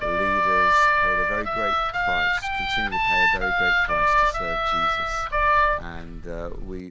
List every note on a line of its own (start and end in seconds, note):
0.00 1.44 D5
1.44 1.92 E5
1.92 2.41 F5
2.41 2.90 G5
2.91 3.39 A5
3.40 3.88 F5
3.88 4.33 D5
4.33 5.30 E5
5.31 5.79 D5